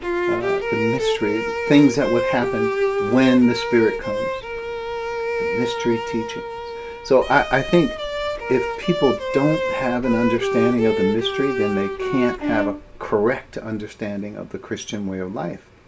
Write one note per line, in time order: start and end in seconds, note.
0.02 0.41 F4
0.41 0.60 G4
0.60 0.98 A#4
0.98 1.18 A4
1.18 1.98 A#4
2.00 2.40 C5
2.40 3.19 G4
3.19 3.39 C5
3.41 4.01 A#4
4.01 4.41 C5
4.41 7.20 A#4
7.20 7.98 D#5
7.98 8.38 D5
8.39 8.79 A#4
8.81 9.18 D5
9.18 9.98 C5
10.03 10.39 B4
10.39 10.78 G4
10.78 11.18 A4
11.19 11.98 G4
11.98 12.38 F#4
12.39 12.79 D4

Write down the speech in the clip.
uh, the mystery, things that would happen when the Spirit comes. The mystery teachings. So, I, I think if people don't have an understanding of the mystery, then they can't have a correct understanding of the Christian way of life.